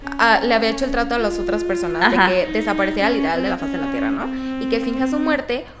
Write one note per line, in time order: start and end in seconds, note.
0.02 1.18 C#4
1.18 2.38 F4
2.42 2.99 D#4
2.99 3.29 C#4
3.32 3.58 C4
3.58 4.18 C#4
4.21 5.38 C4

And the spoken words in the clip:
ah, le había hecho el trato a las otras personas Ajá. de que desapareciera literal de la faz de la tierra, ¿no? Y que finja su muerte